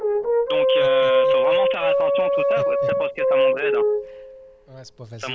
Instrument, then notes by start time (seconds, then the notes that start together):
horn
0.00 G#4
0.24 A#4
0.46 C5
1.78 C#5
3.17 C5
3.58 G#4